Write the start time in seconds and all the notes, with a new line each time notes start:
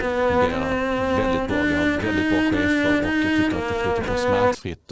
0.00 B3
0.50 C4
1.49 D4
2.03 D#4
2.53 D4
3.03 D#4
3.51 A#3
4.07 B3